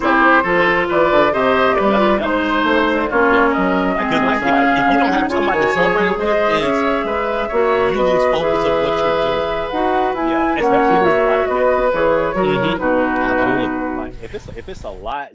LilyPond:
<<
  \new Staff \with { instrumentName = "flute" } { \time 4/4 \tempo 4 = 136 c''2 d''4 dis''4 | d''4 c''2 cis''4 | dis''2 f''4. fis''8 | gis''2 dis''4 e''4~ |
e''2 dis''4 e''4~ | e''2 fis''4 gis''4 | fis''4 e''4 dis''4 cis''4~ | cis''4 b'2. | }
  \new Staff \with { instrumentName = "oboe" } { \time 4/4 g'4 a'4 b'4 c''4 | b'4 c''2 f'4 | ais'4 gis'2. | cis''2 c''4 cis''4 |
b'4 cis''4 b'2~ | b'1 | cis''2 b'2 | ais'4 fis'2. | }
  \new Staff \with { instrumentName = "clarinet" } { \time 4/4 e'4 f'2 g'4~ | g'8 f'8 dis'2 cis'4~ | cis'4 c'4 cis'4. dis'8 | f'8 fis'8 gis'2.~ |
gis'4 fis'2 gis'4~ | gis'2 fis'4 e'4 | cis'4 fis'2 gis'4 | fis'8 e'8 dis'2. | }
  \new Staff \with { instrumentName = "bassoon" } { \time 4/4 c'4 f4 e8 d8 c4 | g4 gis4 a4 ais4 | fis4 gis4 cis4 cis'4 | cis8 dis8 f8 fis8 gis4 cis'4 |
gis4 ais4 b4 e4~ | e2 dis'4 e'4 | ais2 b4 e4 | fis4 b,2. | }
>>